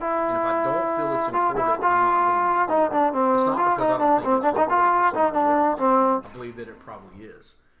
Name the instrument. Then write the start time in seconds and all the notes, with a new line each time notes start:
trombone
0.00 E4
1.33 F4
1.56 E4
1.82 F4
2.68 D#4
2.91 D4
3.13 C4
3.57 F4
3.79 D#4
3.99 D4
4.24 C4
4.42 D4
4.57 D#4
4.69 F4
5.14 D#4
5.33 D4
5.77 C4